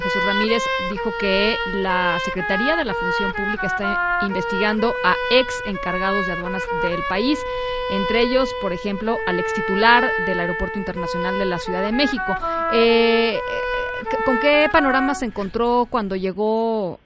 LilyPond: \new Staff \with { instrumentName = "oboe" } { \time 4/4 \tempo 4 = 126 b'4 c''4 ais'2 | c''4 gis'4 ais'4 gis'8 fis'8 | f'4 ais'4 b'2 | cis''4. b'8 ais'8 cis''8 b'4~ |
b'2. a'4~ | a'2. b'4~ | b'8 a'8 gis'8 fis'8 e'4 a'4 | b'4. a'4 gis'8 fis'4 | }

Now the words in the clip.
Jesús Ramírez, dijo que la Secretaría de la Función Pública está investigando a ex encargados de aduanas del país, entre ellos, por ejemplo, al ex titular del Aeropuerto Internacional de la Ciudad de México. Eh, eh, ¿Con qué panorama se encontró cuando llegó